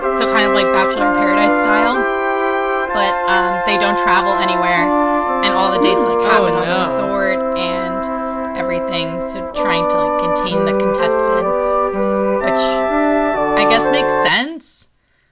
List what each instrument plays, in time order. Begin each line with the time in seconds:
0.00 bassoon C4, trombone G4, flute C5, trumpet E5
0.95 bassoon D4, trombone F4, trumpet F5
1.44 flute B4
1.90 bassoon E4, trombone G4, flute C5, trumpet G5
2.87 trombone F4, bassoon F4, trumpet A5
4.29 bassoon E4
4.75 bassoon D4, flute D5
5.27 bassoon C4
5.72 bassoon A#3, trumpet G5
6.65 bassoon C4, trombone E4, flute C5
9.53 bassoon B3, trombone D4, flute D5
10.49 bassoon G3, trombone G4, flute B4
10.97 bassoon A3, flute C5
11.41 bassoon B3, flute D5
11.92 bassoon G3, flute B4
12.39 bassoon C4, flute E5, trumpet A5
12.88 bassoon D4
13.33 bassoon D3, trombone F#4, flute D5
13.83 flute C5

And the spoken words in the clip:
So, kind of like Bachelor in Paradise style. But um, they don't travel anywhere. And all the dates like happen on no. the resort and everything. So, trying to like contain the contestants, which I guess makes sense.